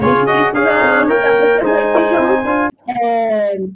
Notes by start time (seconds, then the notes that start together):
0.00 C#3 F4 G#4 C#5
0.26 F#4 D#5
0.53 C#4 G#4 C#5 F5
0.82 C4
1.07 A#3 A#4 G5
1.60 G#3 D#4 C5 G#5
2.18 C4
2.44 D4 F4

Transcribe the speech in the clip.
gente precisa lutar para que as leis sejam é,